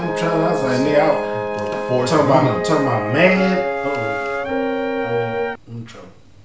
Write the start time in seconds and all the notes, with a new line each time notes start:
0.00 G#3 D#4 C5 G#5
2.23 G#4 D#5
3.35 C#4 C#5 F5
4.45 C4 A#4 G5
5.02 A#3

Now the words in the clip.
I'm trying. I was like, nigga, I Broke four talking about talking about mad. Oh, oh nigga, I'm in trouble.